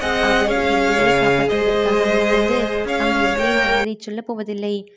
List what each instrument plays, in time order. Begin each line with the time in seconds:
0.00 cello C4, viola G#4, violin D#5 F#5
0.46 cello C#4, violin C#5 F5
1.00 cello C#3
1.48 cello G#3, violin C5 D#5
2.84 cello C#4, violin C#5 F5
3.37 cello A#3, viola A#4, violin G5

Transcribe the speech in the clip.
அவர் என் உயிரை காப்பாற்றுவதற்காக முன்வந்து அங்கு உண்மையில் நடந்ததை சொல்லப் போவதில்லை.